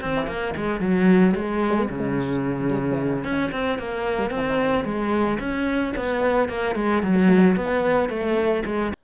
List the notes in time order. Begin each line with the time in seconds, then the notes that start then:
0.00 C4
0.27 A#3
0.56 G#3
0.80 F#3
1.35 G#3
1.89 C#3
3.24 C#4
3.51 C4
3.78 A#3
4.30 C4
4.84 G#3
5.39 C#4
5.96 B3
6.49 A#3
6.75 G#3
7.02 F#3
7.56 B3
8.09 A3
8.65 G#3